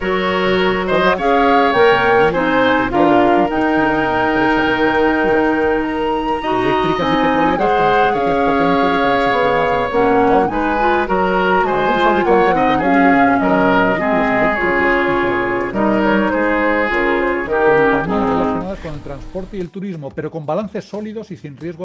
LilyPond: <<
  \new Staff \with { instrumentName = "flute" } { \time 4/4 \tempo 4 = 103 cis''4. dis''8 f''4 g''4 | gis''4 f''4 g''2~ | g''2 ais''2 | gis''4 fis''4 f''2~ |
f''4 fis''4 gis''4 ais''4 | gis''4 fis''4 f''4 dis''4~ | dis''4 cis''2 dis''8 cis''8 | c''4 ais'8 c''16 cis''16 ais'4 gis'4 | }
  \new Staff \with { instrumentName = "oboe" } { \time 4/4 ais'4. c''8 cis''2 | c''4 ais'2.~ | ais'2. dis''4~ | dis''4 c''4 cis''2~ |
cis''2 b'4 ais'4 | c''4 cis''8 dis''8 gis'4 ais'4 | gis'2. ais'4 | gis'2 g'4 dis'4 | }
  \new Staff \with { instrumentName = "clarinet" } { \time 4/4 fis'2 gis'4 ais'4 | dis'4 f'4 dis'2~ | dis'2. fis'4 | dis'4 gis'2.~ |
gis'4 cis'4 dis'8 f'8 fis'4~ | fis'8 f'4 dis'8 cis'2 | c'4 f'2 dis'4~ | dis'4 f'4 dis'8 cis'8 c'4 | }
  \new Staff \with { instrumentName = "bassoon" } { \time 4/4 fis2 cis'4 ais4 | c'4 d'4 dis'2 | dis2. dis'4 | c'4 gis4 cis'2 |
b4 ais4 gis4 fis4 | gis4 ais8 c'8 cis'4 fis4 | gis4 cis2 g4 | gis4 cis4 dis4 gis,4 | }
>>